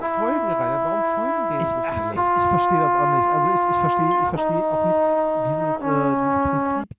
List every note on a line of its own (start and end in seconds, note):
0.00 2.16 E4
2.16 4.32 F4
4.35 5.79 D#4
5.79 6.84 C#4